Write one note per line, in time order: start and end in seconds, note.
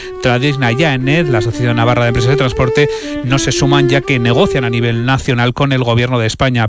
0.00 0.47 F#4
0.47 0.98 G4
1.01 1.51 F4
1.51 2.02 D4
2.03 2.51 G4
2.51 3.01 A4
3.01 3.27 D4
3.27 3.52 E4
3.52 4.02 F4
4.02 4.91 G4
4.92 5.05 F4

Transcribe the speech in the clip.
Tradisna y AENED, la Asociación Navarra de Empresas de Transporte, no se suman ya que negocian a nivel nacional con el Gobierno de España.